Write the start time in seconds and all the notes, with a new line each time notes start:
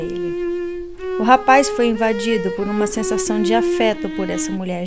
0.00 F4
0.98 F#4
1.31 G#4
1.94 A#4
2.59 G#4
2.96 F#4
3.25 F4
3.93 D#4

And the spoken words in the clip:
ele. O rapaz foi invadido por uma sensação de afeto por essa mulher